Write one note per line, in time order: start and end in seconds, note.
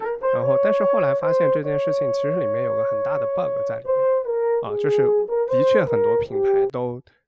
0.00 0.20 A#4
0.21 0.40 C5
0.40 1.21 C#5
1.21 1.61 C5
1.62 3.84 C#5
3.84 4.25 C5
4.25 4.65 A#4
4.66 5.27 G#4
5.28 5.47 A#4
5.47 5.86 C5
5.86 6.26 A#4
6.30 6.70 G4